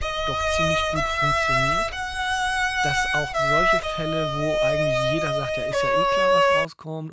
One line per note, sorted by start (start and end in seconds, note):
0.01 0.95 D#5
0.95 1.90 E5
1.92 3.33 F#5
3.33 3.81 E5
3.82 5.73 D#5
5.73 6.65 C#5